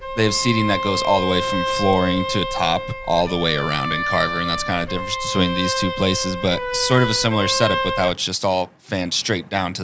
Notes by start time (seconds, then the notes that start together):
0.00 C5
3.26 D5
4.87 C5
6.50 B4
7.29 C5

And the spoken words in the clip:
They have seating that goes all the way from flooring to top, all the way around in Carver, and that's kind of difference between these two places. But sort of a similar setup with how it's just all fanned straight down to